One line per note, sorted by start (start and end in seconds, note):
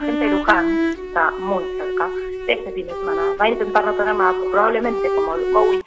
0.00 0.45 D4
0.46 0.95 E4
0.95 2.89 F#4
2.89 3.37 G4
3.38 4.83 F#4
4.83 5.31 G4
5.32 5.80 F#4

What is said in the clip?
gente de Luján, que está muy cerca, este fin de semana va a intentar no tener nada, probablemente como Gowing